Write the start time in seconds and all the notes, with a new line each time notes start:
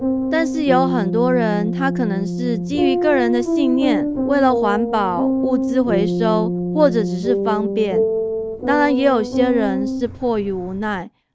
0.00 C4
0.66 F3
2.76 F4
3.45 E4
3.80 D4
4.16 C4
4.48 A#3
5.16 C4
5.87 F3
7.22 G3
7.90 A3
8.62 B3
9.32 C4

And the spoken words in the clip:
但是有很多人，他可能是基于个人的信念，为了环保、物资回收，或者只是方便。当然，也有些人是迫于无奈。